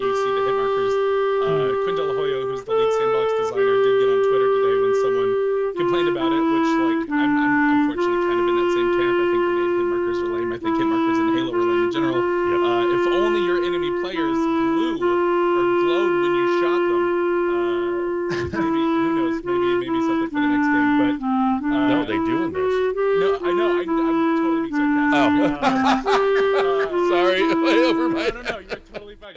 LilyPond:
\new Staff \with { instrumentName = "clarinet" } { \time 4/4 \tempo 4 = 68 g'2. a'4 | g'2~ g'8 f'8 e'4 | d'4 f'2. | e'4 f'8 e'16 f'2~ f'16 |
e'4 f'2.~ | f'4 e'4 f'8 e'8 d'4 | c'8 d'8 e'8 fis'8 g'8 f'8 e'4 | d'4 c'8 g'4 f'8 e'4 | }